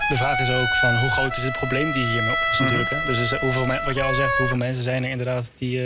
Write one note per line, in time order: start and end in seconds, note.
0.00 0.14 G#5
0.14 1.29 F#5
1.29 3.94 E5
3.95 4.54 C#5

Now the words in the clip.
De vraag is ook van hoe groot is het probleem die je hiermee oplost Mhm. natuurlijk. Hè? Dus is, hoeveel wat jij al zegt, hoeveel mensen zijn er inderdaad die...